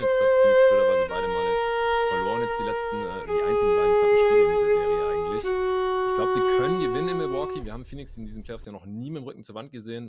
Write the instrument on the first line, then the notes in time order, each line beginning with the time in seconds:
violin
0.00 C5
1.08 A#4
3.26 G#4
5.42 F#4